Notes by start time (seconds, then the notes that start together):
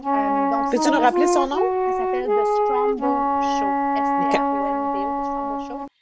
0.00 C#4
0.73 D#4
1.09 F4
1.50 F#4
2.23 G#4
2.94 C#4